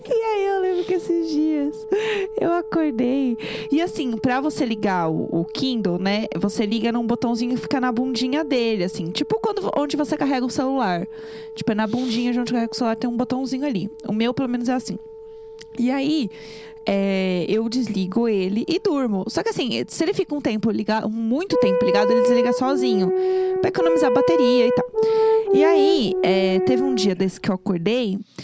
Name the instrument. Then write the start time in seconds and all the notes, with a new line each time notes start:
horn
0.00 A4
21.49 B4
22.64 F#4
23.75 B4
24.93 A4
25.46 G4
26.04 F#4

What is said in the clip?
E aí eu lembro que esses dias eu acordei. E assim, pra você ligar o, o Kindle, né? Você liga num botãozinho que fica na bundinha dele, assim. Tipo quando, onde você carrega o celular. Tipo, é na bundinha de onde carrega o celular, tem um botãozinho ali. O meu, pelo menos, é assim. E aí, é, eu desligo ele e durmo. Só que assim, se ele fica um tempo ligado, muito tempo ligado, ele desliga sozinho. Pra economizar bateria e tal. E aí, é, teve um dia desse que eu acordei.